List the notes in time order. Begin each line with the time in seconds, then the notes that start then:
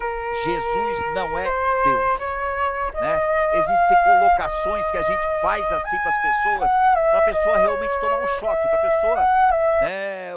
0.00 A#4
1.44 C5
2.19 C#5
2.93 D#5
3.66 F5
4.39 D#5
5.84 G#5
6.59 F#5
6.95 E5
7.31 D#5
7.67 C#5
8.43 E5
9.15 F#5
9.51 E5